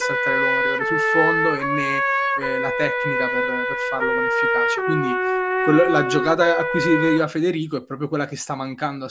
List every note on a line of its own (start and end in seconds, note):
0.00 0.79 B4
0.79 1.59 A4
1.60 2.40 C#5
2.41 3.99 B4
3.99 4.77 A#4
4.77 6.37 F#4
6.39 7.19 B4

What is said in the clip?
saltare l'uomo, arrivare sul fondo e né eh, la tecnica per, per farlo con efficacia. Quindi quello, la giocata a cui si riferiva Federico è proprio quella che sta mancando a